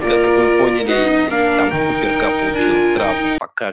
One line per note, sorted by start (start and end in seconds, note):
0.00 0.87 A#3
0.00 0.83 F4
0.00 0.87 A#4
0.00 0.85 D5
0.83 1.29 B3
0.83 1.26 D#4
0.83 1.06 F#4
0.83 1.30 D#5
1.06 1.28 D#4
1.29 1.71 A#3
1.29 1.72 D4
1.29 3.38 A#4
1.29 1.70 F5
1.70 2.14 D#3
1.70 2.57 D#4
1.70 2.54 G5
2.14 2.53 D#4
2.53 2.95 D4
2.53 3.00 F4
2.53 2.97 G#5
2.97 3.38 D#4
2.97 3.38 G5